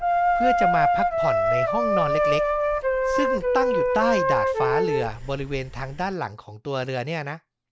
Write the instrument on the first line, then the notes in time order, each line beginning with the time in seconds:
flute
0.00 F5
1.11 E5
1.66 D5
2.82 C5
3.42 B4
3.99 C5
4.53 A4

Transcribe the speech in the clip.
เพื่อจะมาพักผ่อนในห้องนอนเล็กๆ ซึ่งตั้งอยู่ใต้ดาดฟ้าเรือบริเวณทางด้านหลังของตัวเรือเนี่ยนะ